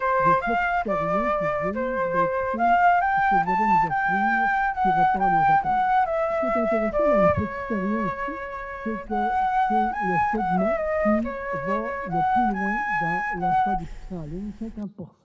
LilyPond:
\new Staff \with { instrumentName = "flute" } { \time 4/4 \tempo 4 = 139 c''4 f''4 d''2 | c''2 f''4 g''4 | a''4 g''2 fis''4 | g''4 fis''4 e''2 |
d''4 cis''2.~ | cis''4 fis''2 gis''4 | fis''8 e''8 dis''4 cis''2 | fis''4 gis''2 fis''4 | }